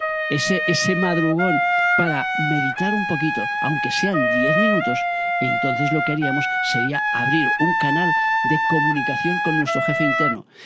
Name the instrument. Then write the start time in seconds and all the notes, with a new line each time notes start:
trumpet
0.00 D#5
1.38 F5
2.06 F#5
2.75 G#5
4.13 D#5
4.80 F5
6.21 F#5
6.92 G#5
7.58 A5
8.95 G#5
9.66 E5